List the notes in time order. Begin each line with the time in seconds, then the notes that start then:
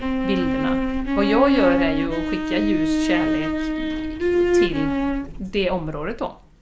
0.00 C4
1.05 C#4
2.10 D#4
4.20 F4
4.72 C#4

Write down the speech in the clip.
bilderna? Vad jag gör är ju att skicka ljus, kärlek till det området då.